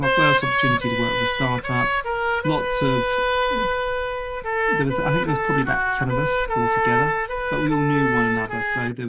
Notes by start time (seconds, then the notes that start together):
0.01 C5
0.41 C#5
0.80 B4
1.63 C#5
2.04 A#4
2.43 B4
4.44 A4
4.89 B4
5.26 A4
5.65 F#4
6.08 B4
6.48 A4
7.29 B4
7.69 A4
8.48 G#4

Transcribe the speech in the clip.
my first opportunity to work with a startup. Lots of, there was, I think there was probably about 10 of us all together, but we all knew one another. So there